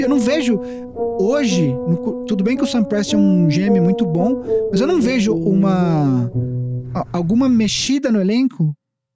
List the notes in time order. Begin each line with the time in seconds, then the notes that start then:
0.00 B3
0.96 A#3
1.48 B3
2.54 C#4
3.09 D4
3.66 A#3
4.17 B3
4.46 A3
4.70 G3
5.00 F#3
5.26 E3
5.78 F#3
6.33 B2